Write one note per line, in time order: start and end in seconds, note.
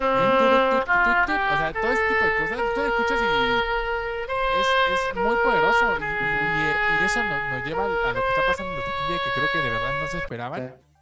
0.00 0.86 C4
0.86 1.27 F4
1.27 1.69 G4
1.74 2.57 A4
2.57 4.27 A#4
4.27 5.13 C5
5.15 6.00 A#4
6.00 7.71 G#4
7.73 8.14 A#4
8.14 8.56 C5
8.56 10.28 C#5